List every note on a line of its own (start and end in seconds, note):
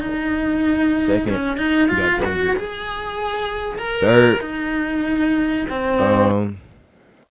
0.00 1.26 D#4
1.29 1.57 C#4
1.57 1.88 D#4
1.88 2.20 F4
2.24 2.56 F#4
2.56 3.78 G#4
3.78 4.40 A#4
4.40 5.66 D#4
5.69 6.32 C4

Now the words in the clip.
Cole. Second, we got Kendrick. Third, um,